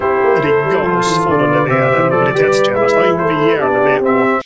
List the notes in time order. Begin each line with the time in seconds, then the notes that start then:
0.00 C4 E4 G4 C5
0.23 A#3
0.42 A3 A4
0.64 G3
0.82 F3 F4
1.06 E3
1.28 D3 D5
1.47 B4
1.68 C3 G4 C5 E5
1.94 E3
2.10 F3 A4 D5
2.34 G3 G4 B4
2.74 G#3 E4 E5
3.17 A3 A4 C5
3.55 D4 G4 D5
3.61 B3
3.99 C4 E5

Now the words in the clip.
rigger oss for å levere mobilitetstjenester? Jo, vi gjør det ved å,